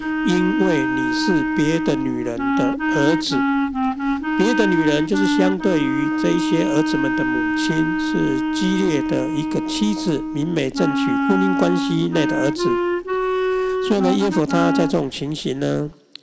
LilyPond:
\new Staff \with { instrumentName = "clarinet" } { \time 4/4 \tempo 4 = 129 dis'1~ | dis'4 cis'4 dis'4 cis'4 | c'8 cis'8 dis'2 d'4 | dis'1~ |
dis'1~ | dis'2. cis'4~ | cis'2 dis'4 f'4 | fis'2 c'8 cis'16 dis'16 cis'4 | }